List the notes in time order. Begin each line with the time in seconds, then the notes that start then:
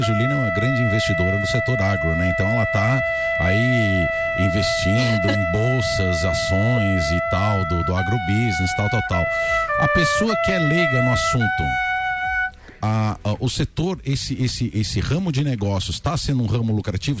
0.00 E5
7.96 F#5
9.11 E5
9.68 D5
10.28 E5
11.39 F#5